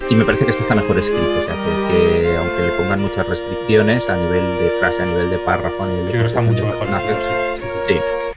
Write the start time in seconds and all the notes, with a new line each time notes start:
0.00 C4 D#4 G4 C5
0.38 A#3
0.72 G#3 G#4
1.11 F4 D5
1.46 G3 G4 A#4 D#5
2.22 A3 F4 C5 F5
2.95 A#3 A#4 D5
6.49 D#5
6.83 A3 C5 F5
7.59 A#3 A#4 C#5